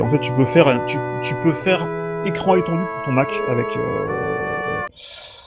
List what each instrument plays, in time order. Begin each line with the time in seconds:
0.00 tuba B2, trombone D4, horn F#4, trumpet B4
1.63 tuba E3, trombone E4, horn G#4
2.45 tuba A3, horn A4, trumpet C#5
3.26 tuba G#3
4.07 tuba F#3, trombone F#4, trumpet D5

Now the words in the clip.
En fait, tu peux faire, tu, tu peux faire écran étendu pour ton Mac avec, euh,